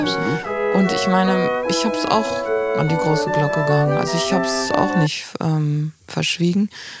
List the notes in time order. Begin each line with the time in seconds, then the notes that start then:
0.00 F#3 C#4 A#4 F#5
0.43 G#3 G#4 B4 E5
0.84 A#3 F#4 C#5
1.23 B3 B4 D#5
1.63 E4 G#5
1.84 D#4
2.05 C#4 C#5
2.24 B3
2.44 A3 F#5
2.86 B3 D4 B4
3.08 A3 C#5
3.25 F#3 D5 A5
3.47 E4
3.65 A3 F#4
3.84 B3 G4 G5
4.06 E5 A#5
4.29 C4 A5
4.68 D4 F#4 D5
4.88 C5